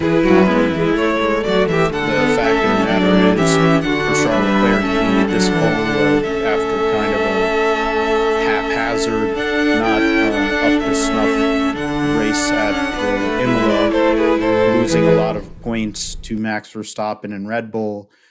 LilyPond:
<<
  \new Staff \with { instrumentName = "violin" } { \time 4/4 \tempo 4 = 125 b'2 cis''4 d''8 e''8 | fis''4 e''4 d''4 e''4 | fis''4 e''2 fis''4~ | fis''4 e''2.~ |
e''2.~ e''8 fis''8~ | fis''8 g''4 fis''4 e''4.~ | e''8 fis''2.~ fis''8 | e''8 d''8 c''8 b'8 c''4 b'4 | }
  \new Staff \with { instrumentName = "violin" } { \time 4/4 gis'8 fis'8 e'2 fis'8 g'8 | a'2. g'4 | fis'4 b'4 a'2~ | a'1~ |
a'1~ | a'1~ | a'2. b'4~ | b'4 a'8 gis'8 a'4 gis'4 | }
  \new Staff \with { instrumentName = "viola" } { \time 4/4 e'4 b8 gis8 a2~ | a8 b8 cis'8 b16 cis'16 d'4 cis'4 | d'2 cis'4 d'4~ | d'4 cis'2.~ |
cis'2.~ cis'8 d'8~ | d'8 e'4 d'4 cis'4.~ | cis'8 d'2.~ d'8 | e'1 | }
  \new Staff \with { instrumentName = "cello" } { \time 4/4 e8 fis8 gis8 e8 a8 gis8 fis8 e8 | d4 a8 g8 fis4 e4 | d4 g4 a8 g8 fis8 e8 | d4 a2.~ |
a2.~ a8 d'8~ | d'8 cis'4 d'4 a4.~ | a8 d4 d'4 cis'8 b8 a8 | gis4 a4 a,4 e4 | }
>>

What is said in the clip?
Um, the fact of the matter is, for Charles Leclerc, he needed this pole uh, after kind of a haphazard, not uh, up to snuff race at uh, Imola, losing a lot of points to Max Verstappen and Red Bull.